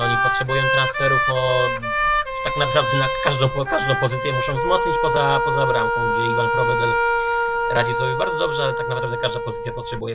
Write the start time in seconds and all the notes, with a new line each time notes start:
0.00 G4
0.48 C5
0.93 D5
1.34 C5
1.81 D5
2.25 C5
3.64 G4
4.09 C5
4.54 A#4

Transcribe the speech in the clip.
oni potrzebują transferów, no tak naprawdę na każdą, każdą pozycję muszą wzmocnić poza, poza bramką, gdzie Iwan Provedel radzi sobie bardzo dobrze, ale tak naprawdę każda pozycja potrzebuje